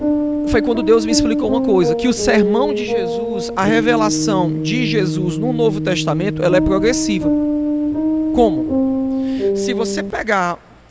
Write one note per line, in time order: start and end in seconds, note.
0.00 0.72 D4
0.73 1.08 D#4
1.08 1.44 D4
1.47 1.80 C4
1.80 2.17 A#3
2.17 2.87 G#3
2.87 3.59 A#3
3.63 6.47 D#3
6.47 7.20 D#4
7.20 7.93 D4
7.94 8.66 D#4
8.68 9.38 C4
9.38 10.10 G3